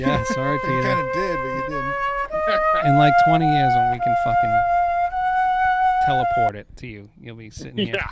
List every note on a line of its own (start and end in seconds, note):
0.03 1.70 C5
1.70 2.26 C#5
2.30 2.81 D#5
2.81 3.38 F5
3.39 3.95 F#5
3.99 5.09 F5
5.09 6.22 F#5
6.22 6.49 F5